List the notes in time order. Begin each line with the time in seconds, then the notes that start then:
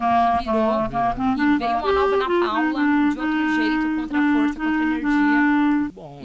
0.00 A#3
0.44 A3
0.91 A#3
1.16 C4
1.36 D4
1.59 A#3
1.83 G4
2.25 F4
2.51 D#4
2.73 D4
3.16 D#4
4.09 D4
4.55 D#4
5.00 D4